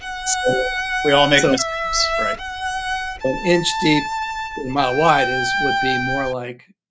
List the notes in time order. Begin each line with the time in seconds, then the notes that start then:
0.00 F#5
1.58 E5
2.38 F#5
3.20 A5
4.76 G5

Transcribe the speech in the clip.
So, we all make so, mistakes, right? An inch deep and a mile wide is would be more like,